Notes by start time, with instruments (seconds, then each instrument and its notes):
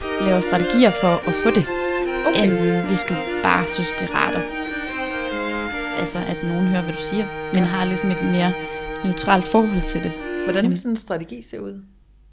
0.00 cello D#4, viola G4, violin A#4 D#5
0.39 cello D4, viola F4, violin F5
0.61 violin C5
0.83 cello A#3, viola A#4, violin D5
1.22 cello D#4, violin G4 G5
1.46 viola C5
1.62 cello F4, viola F4, violin C5 A5
2.04 cello C4, violin A#4 G5
2.25 viola E4
2.44 cello F3, viola F4, violin A4 F5
2.83 cello A#3, viola D4, violin A#4
3.08 cello C4, viola D#4
3.25 cello D4, viola F4
3.46 cello A#3, viola D4
3.66 viola D#4, cello D#4, violin G5
4.07 viola A#3, cello D4, violin G#5
4.47 cello D#4, viola D#4, violin G5
4.69 cello D4
4.86 cello C4, violin C5
5.10 cello A#3
5.29 cello G#3, violin F5
5.70 cello A#3, viola D4, violin A#4
6.12 cello D#3, viola D#4, violin G5
9.79 cello D#4
10.19 cello D4, viola F4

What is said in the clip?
laver strategier for at få det, Okay. end hvis du bare synes, det er rart at, altså, at nogen hører, hvad du siger, men Ja. ja. har ligesom et mere neutralt forhold til det. Hvordan vil sådan en strategi se ud?